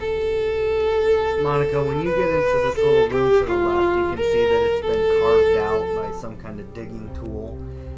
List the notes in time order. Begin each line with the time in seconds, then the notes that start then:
0.00 A4
2.05 B4
2.75 A4
3.11 G4
3.47 F4
4.16 A#4
4.81 A4